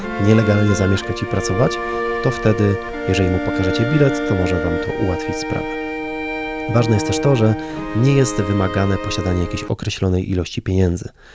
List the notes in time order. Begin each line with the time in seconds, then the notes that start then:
0.00 A3 F4 C5 F5
0.99 A#3 A#4 D5
2.92 D4 F5
4.85 D#4 G5
6.78 D#3
7.74 G#3 C5 D#5